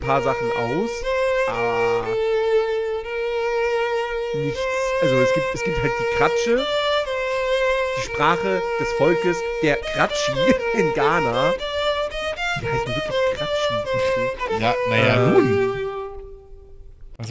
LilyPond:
\new Staff \with { instrumentName = "violin" } { \time 4/4 \tempo 4 = 119 ais'2 c''4 ais'4 | a'2 ais'2~ | ais'4 c''2 ais'4~ | ais'4 d''4 c''2 |
ais'2.~ ais'8 dis''8 | d''8 c''8 ais'8. a'16 ais'8 c''8 d''4 | dis''8 f''8 ais'8 dis''8 c''8 d''4 c''8~ | c''8 b'16 a'16 b'4 g'2 | }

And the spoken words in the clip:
paar Sachen aus, aber nichts. Also, es gibt, es gibt halt die Kratsche, das ist die Sprache des Volkes, der Kratschi in Ghana. Die heißen wirklich Kratschi, okay. Ja, naja, nun. Ähm, Was